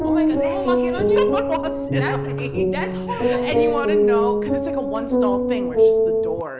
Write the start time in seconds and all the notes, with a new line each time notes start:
0.00 D#4
0.34 C#4
0.65 B3
0.98 G#3
1.28 C#4
1.89 C#3
2.55 F#3
3.20 B3
3.52 A#3
3.83 G#3
4.47 C#4
5.10 B3
5.74 A3